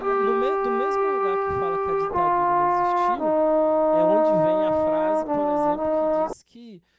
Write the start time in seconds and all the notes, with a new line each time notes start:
0.00 G4
2.12 F4
3.18 D#4
5.25 D4
5.77 D#4